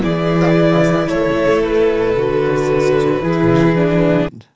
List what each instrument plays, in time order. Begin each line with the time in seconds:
0.00 cello E3, viola E4, violin G#4 D5
1.08 cello A3, violin A4 C#5
1.63 violin B4
2.16 cello D3, viola F#4
3.21 cello E3, viola E4, violin G#4
3.75 viola D4